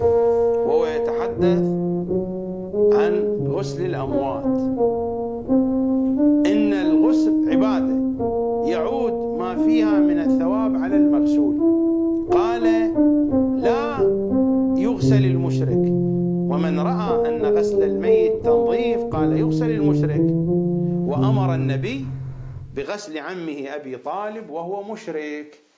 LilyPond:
\new Staff \with { instrumentName = "tuba" } { \time 4/4 \tempo 4 = 88 ais2 f4 fis4 | gis4 cis4 cis'8 c'8 ais4 | c'4 d'4 dis'4 c'4 | ais2 dis'8 d'8 c'4 |
d'4 e'4 f'8 e'8 d'8 c'8 | ais8 g8 c'4 c4 f4~ | f4 ais8 gis8 g8 a8 ais4 | dis4 d8 e8 f4 c4 | }